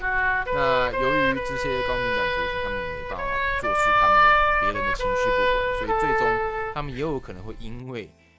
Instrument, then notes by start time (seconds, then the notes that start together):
oboe
0.00 F#4
0.45 B4
0.92 C5
1.35 B4
3.17 C#5
3.62 D5
4.73 C#5
4.99 B4
5.87 A4